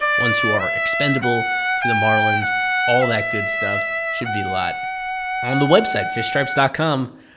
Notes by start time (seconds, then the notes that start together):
0.00 D5
0.59 E5
1.21 F#5
1.81 G5
2.42 F#5
3.01 E5
4.24 F#5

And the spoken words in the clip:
ones who are expendable to the Marlins, all that good stuff should be a lot. On the website fishstripes.com,